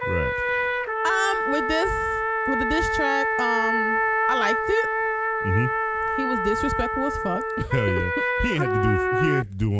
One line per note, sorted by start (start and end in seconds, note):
0.00 0.86 B4
0.87 7.70 A4
7.70 8.56 B4
8.58 9.42 F#4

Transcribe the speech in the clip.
Right. Um, with this, with the diss track, um, I liked it. Mm-hmm. He was disrespectful as fuck. Hell yeah. he ain't had to do. He had to do.